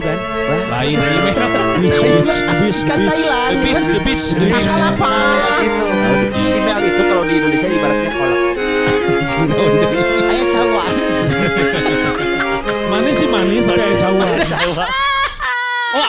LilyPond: <<
  \new Staff \with { instrumentName = "violin" } { \time 4/4 \tempo 4 = 133 e''2 f''4 e''4 | d''4 f''4 g''2~ | g''2 dis''4 f''4~ | f''4 g''4 dis''4 f''4 |
g''4 gis''2 fis''4 | f''4 dis''4 f''4 cis''4 | dis''4 f''4 fis''4 f''4 | dis''2 d''2 | }
  \new Staff \with { instrumentName = "violin" } { \time 4/4 cis''2 d''4 cis''4 | a'4 ais'2.~ | ais'2. c''4 | ais'4 b'4 c''4 ais'4~ |
ais'4 c''4 cis''4 gis'4~ | gis'8 ais'8 c''2 ais'4 | gis'2.~ gis'8 ais'8 | c''2 ais'2 | }
  \new Staff \with { instrumentName = "viola" } { \time 4/4 a'2.~ a'8 g'8 | f'2 dis'2~ | dis'1 | d'2 dis'4 f'4 |
dis'2 f'4 dis'4 | f'8 g'8 gis'4 f'2 | dis'4 cis'4 dis'4 f'8 g'8 | gis'8 fis'8 f'2. | }
  \new Staff \with { instrumentName = "cello" } { \time 4/4 a2 cis4 a,4 | d4 d'4 dis'2 | dis4. f8 g4 gis4 | ais8 gis8 g4 c'4 d'4 |
dis'4 gis4 ais4 c'4 | cis'4 gis4 a4 ais4 | c'4 cis'4 c'4 cis'4 | gis4 a4 ais2 | }
>>